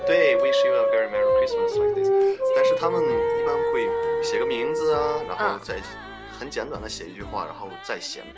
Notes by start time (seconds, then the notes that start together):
0.00 C#5
1.11 C5
1.50 A#4
1.71 G#4
1.92 G4
2.38 C5
2.80 A#4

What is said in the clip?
对，Wish you a very merry Christmas like this。但是他们一般会写个名字啊，然后嗯再很简短的写一句话，然后再写